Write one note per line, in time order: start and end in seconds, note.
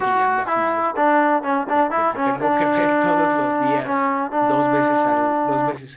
0.00 0.46 F#4
0.46 0.94 E4
0.96 1.42 D4
1.42 1.66 C#4
1.69 1.90 D4
1.90 2.14 E4
2.15 2.39 C#4
2.40 3.84 D4
3.84 4.31 C#4
4.31 5.75 D4